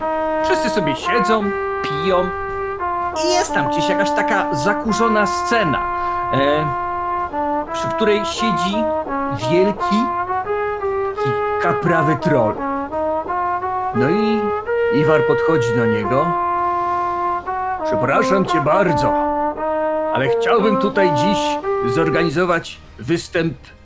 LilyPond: \new Staff \with { instrumentName = "trombone" } { \time 4/4 \tempo 4 = 86 dis'4. f'8 g'2 | f'8 dis'8 d'2 f'4~ | f'2~ f'8 d'8 e'4 | f'8 dis'8 cis'8 dis'8 f'8. fis'16 gis'8 g'8 |
gis'4 f'8 dis'8 cis'8 dis'8 f'8 fis'8 | gis'4 ais'2 f'4~ | f'4 fis'8 dis'8 c'8 f'16 dis'16 d'4 | dis'4 ais8 c'8 d'4 g'4 | }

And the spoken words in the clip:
wszyscy sobie siedzą, piją, i jest tam gdzieś jakaś taka zakurzona scena, e, przy której siedzi wielki, taki kaprawy troll. No i Iwar podchodzi do niego. Przepraszam cię bardzo, ale chciałbym tutaj dziś zorganizować występ